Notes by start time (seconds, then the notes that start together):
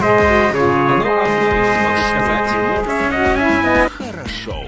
0.00 G#3 G#4 C5 D#5
0.26 F#4
0.50 C#3 F4 G#4 C#5
1.03 G#3 G#4 C5 D#5
2.86 C#4 C#5 E5
3.10 F#4 D#5 F#5
3.35 E4 E5 G#5
3.63 B3 D#5